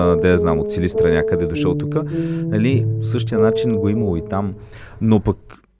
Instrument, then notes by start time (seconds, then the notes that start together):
tuba
0.00 A3
0.29 G#3
0.93 A3
1.52 D3
2.10 E3
2.69 A2
3.33 A3
3.93 G#3